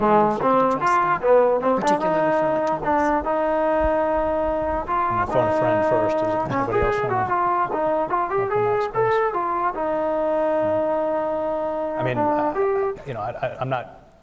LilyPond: \new Staff \with { instrumentName = "trombone" } { \time 4/4 \tempo 4 = 148 gis4 c'4 f'4 b4 | c'8 d'8 dis'2 d'4 | dis'1 | f'4 dis'2. |
cis'8 gis'4 fis'8 f'4 dis'4 | f'8 g'8 gis'4 a'4 f'4 | dis'1~ | dis'2 d'4 g'4 | }